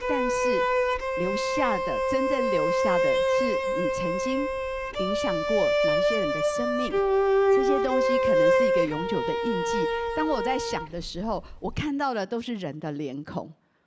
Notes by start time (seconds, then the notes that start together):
0.00 B4
0.99 C5
4.94 D5
6.90 G4
7.89 C5
8.90 A#4